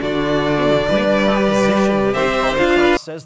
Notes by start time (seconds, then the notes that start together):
0.00 D3 D4 F#4 D5
0.87 G3 B4
1.31 G4
2.13 C4 C5 E5
2.57 D4 F4 F5
2.78 B4